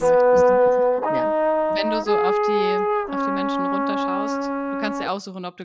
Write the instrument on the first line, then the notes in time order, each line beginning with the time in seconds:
trombone
0.00 B3
1.04 D#4
2.06 G#4
3.07 C#4